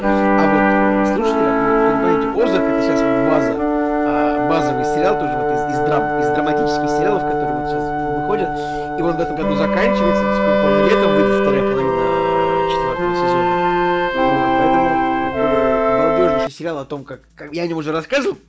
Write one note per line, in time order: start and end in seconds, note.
0.00 1.16 G3
0.00 1.20 D4
0.00 1.19 G4
0.00 1.18 B4
1.16 2.33 A3
1.16 2.38 C#4
1.16 2.36 E4
1.16 2.36 A4
2.36 3.54 C#4
2.36 3.56 E4
2.36 9.41 A4
2.36 3.53 E5
3.53 10.62 D4
3.53 4.74 D4
3.53 9.41 F#5
4.75 9.40 D3
9.40 11.75 G3
9.40 11.76 B4
9.40 11.75 D5
10.63 12.97 G4
11.75 12.94 E3
11.75 16.47 C5
11.75 12.92 A#5
12.94 14.11 F3
12.94 14.13 F4
12.94 14.11 A5
14.11 15.29 C3
14.11 15.30 E4
14.11 15.32 G5
15.32 16.47 C4
15.32 16.47 A4
15.32 16.47 E5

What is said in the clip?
А вот э, слушателям, ну, понимаете, Озарк это сейчас вот база, а, базовый сериал тоже вот из, из драм, из драматических сериалов, которые вот сейчас выходят. И он в этом году заканчивается, насколько я помню, летом выйдет вторая половина э, четвертого сезона. Вот, поэтому, как бы, балдежнейший сериал о том, как, как я о нем уже рассказывал,